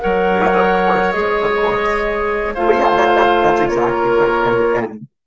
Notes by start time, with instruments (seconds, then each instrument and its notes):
0.00 bassoon F#3, clarinet A#4, oboe C#5, flute F#5
1.11 bassoon G#3, clarinet G#4, flute D#5
2.54 bassoon A3, clarinet F4, oboe C5, flute F5
3.67 bassoon A#3, oboe A#4, flute C#5